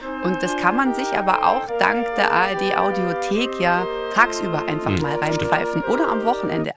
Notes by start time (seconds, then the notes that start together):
0.00 C4 D#4 C5 G#5
0.42 D4 F4
0.82 D#4 G4 A#4 G5
1.25 A4 C5
1.67 A#3 A#4 D5 F5
2.12 G#4
2.50 B3 G4 G5
2.91 F5
3.33 C4 C5 D#5
3.75 A#3
4.16 A3 F4
4.98 A#3 A#4 D5
5.82 D#3 G4 C5
6.27 D5
6.47 D#5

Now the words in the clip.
Und das kann man sich aber auch dank der ARD Audiothek ja tagsüber einfach mhm, mal reinpfeifen stimmt. oder am Wochenende.